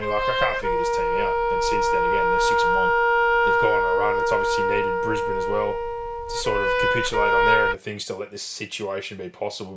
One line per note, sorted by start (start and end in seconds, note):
0.00 0.62 C5
0.62 6.43 A#4
6.44 7.09 B4
7.12 7.75 A#4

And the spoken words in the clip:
You're like, I can't figure this team out. And since then, again, they're six and one. They've gone on a run. It's obviously needed Brisbane as well to sort of capitulate on their end of things to let this situation be possible.